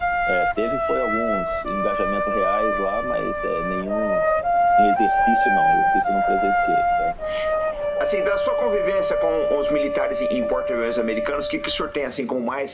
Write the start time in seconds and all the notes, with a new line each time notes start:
0.00 F5
0.55 E5
1.64 D5
3.87 D#5
4.42 F5
4.95 G5
6.03 F5
7.18 D#5
7.71 D5